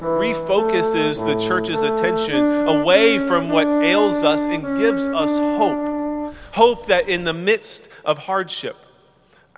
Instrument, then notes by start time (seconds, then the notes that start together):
bassoon
0.00 E3
0.55 A3
1.15 A2
1.71 A3
2.30 D4
2.88 C#4
3.46 D4
4.61 C#4
5.17 D4